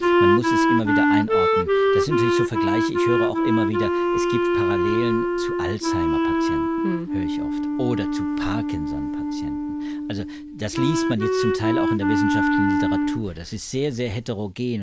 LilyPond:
\new Staff \with { instrumentName = "clarinet" } { \time 4/4 \tempo 4 = 145 f'4 e'4 d'4 a'4 | g'4 f'4 e'4 f'4 | e'4 f'2.~ | f'2 e'2~ |
e'4 d'2.~ | d'1~ | d'2 e'4 fis'4 | e'4 d'2. | }